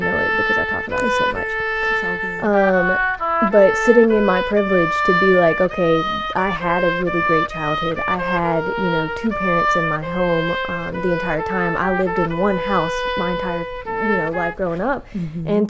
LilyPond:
\new Staff \with { instrumentName = "oboe" } { \time 4/4 \tempo 4 = 132 a'2 b'4 a'4~ | a'4. g'8 fis'4 e'8. a'16~ | a'4 b'4 d''2~ | d''8 dis''4. d''8 c''4 d''8~ |
d''8 dis''4 d''8 c''8 ais'4.~ | ais'8 d''4. c''2 | b'4 a'4 g'8 a'8 b'4~ | b'2~ b'8 a'4 gis'8 | }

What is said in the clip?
know it because I talk about it so much. It's all good. Um, but sitting in my privilege to be like, okay, I had a really great childhood. I had, you know, two parents in my home um, the entire time. I lived in one house my entire, you know, life growing up. Mm-hmm. And